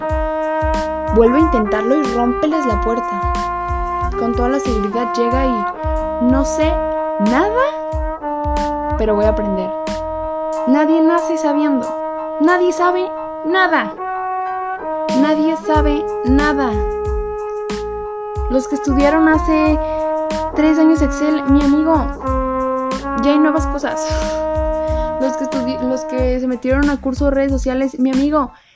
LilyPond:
\new Staff \with { instrumentName = "trombone" } { \time 4/4 \tempo 4 = 73 dis'4. f'8 g'4 f'4~ | f'4 g'4 f'4 dis'4~ | dis'2 d'4 dis'4~ | dis'1~ |
dis'4 fis'4 dis'4 gis'4~ | gis'2. fis'8 f'8 | dis'4 cis'2 c'4 | cis'4 dis'2. | }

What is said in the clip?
vuelve a intentarlo y rómpeles la puerta. Con toda la seguridad llega y no sé nada, pero voy a aprender. Nadie nace sabiendo. Nadie sabe nada. Nadie sabe nada. Los que estudiaron hace tres años Excel, mi amigo, ya hay nuevas cosas. Los que, los que se metieron a curso de redes sociales, mi amigo,